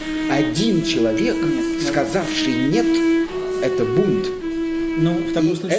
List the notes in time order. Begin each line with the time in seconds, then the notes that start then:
0.00 D#4
0.54 E4
2.21 D#4
2.71 E4
3.29 F#4
4.41 E4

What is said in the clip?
Один человек, Нет, но- сказавший нет, это бунт. Ну, в таком И случае...